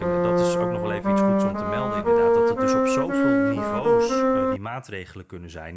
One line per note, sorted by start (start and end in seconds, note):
0.00 1.01 F3
1.03 1.53 G3
1.53 2.03 G#3
2.04 2.54 A#3
2.55 3.06 C4
3.07 3.55 C#4
3.55 3.80 G#3
3.83 4.08 A#3
4.08 4.56 C4